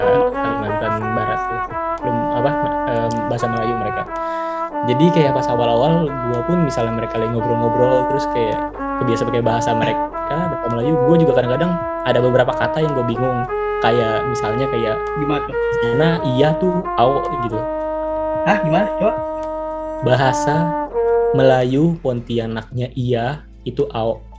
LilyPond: \new Staff \with { instrumentName = "trombone" } { \time 4/4 \tempo 4 = 89 b8 cis'8 dis'16 e'16 fis'4 e'8 d'4~ | d'4 fis'4 e'4 d'4~ | d'4 e'2 d'4~ | d'4 cis'4 d'4 e'4 |
b4 e'4. dis'8 e'8 fis'8 | gis'2. ais'4 | dis'4 f'4 dis'2~ | dis'2 d'4 ais4 | }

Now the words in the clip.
oh, Kalimantan Barat tuh. Belum apa um, bahasa Melayu mereka. Jadi kayak pas awal-awal gue pun misalnya mereka lagi ngobrol-ngobrol terus kayak kebiasa pakai bahasa mereka bahasa Melayu gue juga kadang-kadang ada beberapa kata yang gue bingung. Kayak misalnya kayak gimana tuh? Sana iya tuh aw gitu. Ah gimana? Coba. Bahasa Melayu Pontianaknya iya itu aw